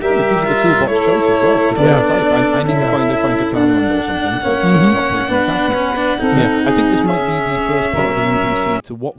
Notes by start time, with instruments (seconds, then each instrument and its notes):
0.00 tuba G3, cello G4, saxophone A#4, violin E5
0.45 cello F4
0.86 tuba A3, cello E4, saxophone A4, violin C#5
1.75 tuba B3, cello D4, violin D5
2.64 tuba C#4, cello E4, violin E5
3.54 cello D4, tuba D4, violin F#5
4.41 tuba A#3, cello C#4, saxophone C#5
5.28 tuba B3, cello D4, saxophone B4
5.73 cello C#4
5.96 cello D4
6.17 tuba C4, cello D#4, saxophone A4
6.62 saxophone G#4
7.05 tuba C#4, cello C#4, violin E5
7.91 tuba F#3, saxophone A#4